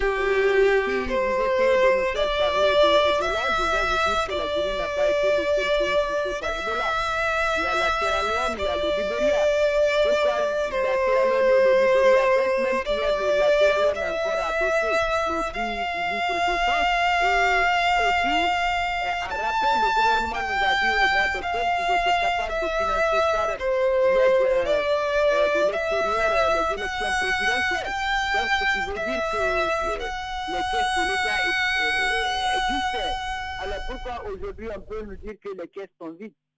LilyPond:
\new Staff \with { instrumentName = "violin" } { \time 4/4 \tempo 4 = 56 g'4 c''4 d''4 e''4 | d''2 e''2 | d''2 c''2 | d''4 e''4. f''4.~ |
f''2 a''4 g''4 | f''4 e''4 c''4 d''4 | e''4 fis''4 g''4 e''4 | fis''1 | }